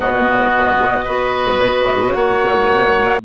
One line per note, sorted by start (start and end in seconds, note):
0.00 1.07 B2
0.00 1.05 B3
0.00 1.04 F#4
0.00 2.13 D#5
1.04 2.14 B3
1.04 3.19 F#4
1.04 2.12 B4
2.13 3.19 A#3
2.13 3.19 C#5
2.13 3.19 F#5